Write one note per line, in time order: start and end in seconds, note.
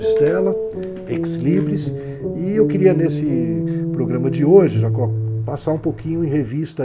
0.00 0.73 A3
0.74 1.09 F#3
1.09 1.45 E3
1.45 1.82 D3
1.82 2.19 C#3
2.22 2.54 F#3
2.54 3.27 D3
3.27 4.73 E3
4.73 5.46 A2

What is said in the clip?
Estela, Ex Libris. E eu queria, nesse programa de hoje, Jacó, passar um pouquinho em revista